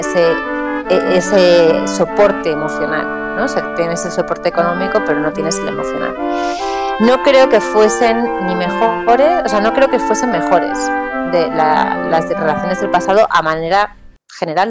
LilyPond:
<<
  \new Staff \with { instrumentName = "flute" } { \time 4/4 \tempo 4 = 146 d''2 e''4 d''8 e''8~ | e''4. d''2~ d''8~ | d''1~ | d''2 dis''8 d''16 dis''16 f''4 |
g''4 a''2 g''4~ | g''4 a''4 g''2 | a''4 f''4 g''4 e''4~ | e''4 d''2 c''4 | }
  \new Staff \with { instrumentName = "oboe" } { \time 4/4 a'4. gis'8 a'2 | b'4 a'4 fis'2~ | fis'2. g'4~ | g'4 b'4 c''4 b'4 |
c''2 d''2 | c''2~ c''8 d''8 c''8 ais'8 | a'2 g'2 | a'2 g'2 | }
  \new Staff \with { instrumentName = "clarinet" } { \time 4/4 fis'8 e'8 d'4 cis'4 d'4~ | d'4 cis'4 a2~ | a2. b8 c'8 | d'4 g'2 f'4 |
g'4 f'2. | e'4 f'2 e'4~ | e'4 d'2 c'4~ | c'2 b4 e'4 | }
  \new Staff \with { instrumentName = "bassoon" } { \time 4/4 d'8 cis'8 b4 a8 g8 fis4 | g4 a4 d2~ | d2. g8 a8 | b4 g4 c'4 d'4 |
e'4 f'8 e'8 d'8 c'8 ais4~ | ais8 a8 g8 f8 c'2 | cis'4 d'4 b4 c'8 b8 | a8 g8 f4 g4 c4 | }
>>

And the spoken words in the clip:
ese, e, ese soporte emocional. ¿no? O sea, tienes el soporte económico, pero no tienes el emocional. No creo que fuesen ni mejores, o sea, no creo que fuesen mejores de las relaciones del pasado a manera general